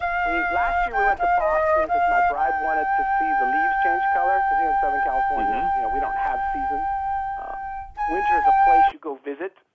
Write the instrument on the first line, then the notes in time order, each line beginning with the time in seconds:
flute
0.00 F5
0.92 G5
1.18 F5
1.40 D#5
1.87 F5
2.32 G5
7.97 G#5
8.43 G5